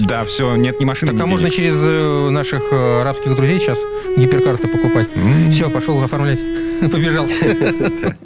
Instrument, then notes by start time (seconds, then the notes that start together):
viola
0.02 G#4
1.02 F#4
2.54 G#4
2.80 A4
3.03 G#4
4.03 F#4
4.58 E4
5.08 D#4
6.10 E4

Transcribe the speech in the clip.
Да, все, нет ни машины, Так, ни а можно через э, наших э, арабских друзей сейчас гиперкарты покупать? Mm. Все, пошел оформлять. Побежал.